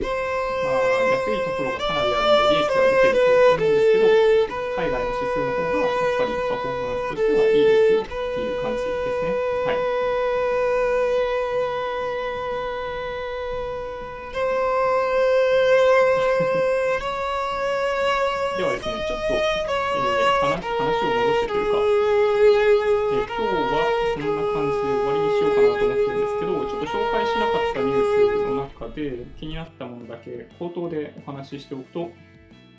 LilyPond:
\new Staff \with { instrumentName = "violin" } { \time 4/4 \tempo 4 = 67 c''2 d''4 c''8 b'8 | a'4 b'2. | a'4 b'2.~ | b'1 |
c''2. cis''4~ | cis''4 dis''4 cis''4 ais'4 | gis'2 ais'4 gis'4~ | gis'2 ais'4 gis'4 | }